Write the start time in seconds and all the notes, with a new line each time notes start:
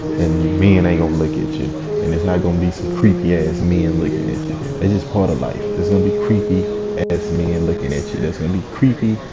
0.00 D#3
1.84 G#3
2.31 F#3
2.78 F3
3.67 D#3
4.62 C#3
5.56 G#3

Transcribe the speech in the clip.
and men ain't gonna look at you. And it's not gonna be some creepy ass men looking at you. It's just part of life. There's gonna be creepy ass men looking at you. There's gonna be creepy